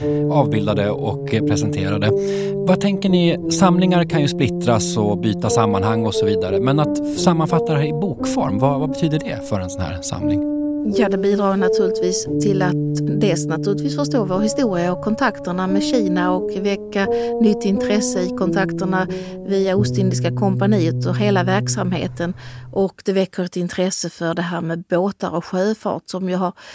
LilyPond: \new Staff \with { instrumentName = "tuba" } { \time 4/4 \tempo 4 = 88 d4 cis4 d4 g4~ | g8 f8 e4 f2 | ais4 a8 g8 d'8 f8 ais4 | c'4 cis'2 d'4 |
g4 a4 d2~ | d4 cis'2 d'4 | gis4 ais4 b4 e4 | fis4 b,2. | }